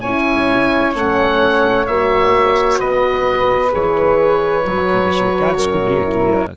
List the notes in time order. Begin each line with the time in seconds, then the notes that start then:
0.00 C#4 E4 C#5 G#5
0.94 A3 C#4 F#5
1.86 A#3 F#4 E5
2.79 B3 B4 D#5
3.70 E3 G#4 C#5
4.63 F#3 F#4
5.57 F#2 A#4
6.03 E4